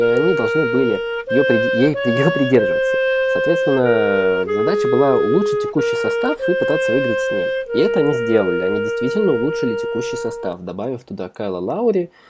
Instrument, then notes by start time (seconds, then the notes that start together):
clarinet
0.00 A#4
1.26 C5
1.93 C#5
2.55 C5
3.82 A#4
4.45 G#4
5.74 A#4
6.39 C5
7.66 A#4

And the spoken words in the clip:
они должны были ее, ей, ее придерживаться. Соответственно, задача была улучшить текущий состав и пытаться выиграть с ним. И это они сделали. Они действительно улучшили текущий состав, добавив туда Кайла Лаури,